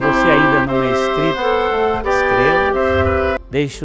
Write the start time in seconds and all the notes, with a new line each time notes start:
0.00 C3 E4 G4 C5
0.67 C4 G4 C5 E5
1.34 B3 F#5
1.40 A4
1.70 A3
2.03 B3 G4 D5 G5
2.72 C4 C5 E5
3.04 B4